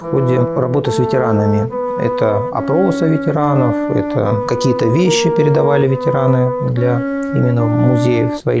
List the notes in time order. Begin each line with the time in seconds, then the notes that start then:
0.00 E3
0.83 A3
1.69 B3
2.52 C#4
3.36 D4
4.22 B3
5.04 A#3
5.86 B3
6.75 C#4
7.56 D4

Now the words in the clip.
ходе работы с ветеранами. Это опросы ветеранов, это какие-то вещи передавали ветераны для именно музеев свои